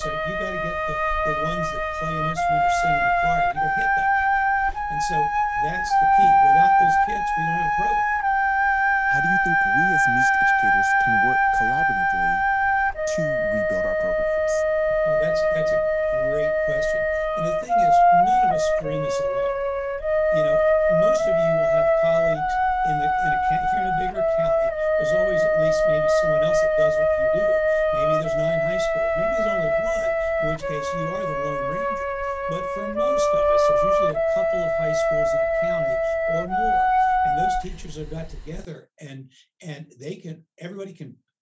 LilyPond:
\new Staff \with { instrumentName = "flute" } { \time 4/4 \tempo 4 = 51 dis''2 f''4 g''4 | gis''4 g''4 gis''4 g''4~ | g''2. dis''4~ | dis''2. f''8 fis''16 dis''16 |
cis''4 dis''4 e''4 fis''4~ | fis''8 e''8 dis''2. | e''2 cis''2 | d''4 e''2 fis''4 | }